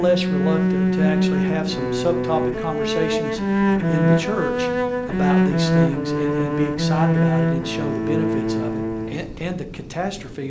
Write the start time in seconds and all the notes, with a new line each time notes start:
0.00 F#3
1.69 B2
2.53 A3
3.37 G3
3.81 E3
4.23 B3
5.12 F#3
5.50 E3
5.93 D3
6.77 E3
7.60 A2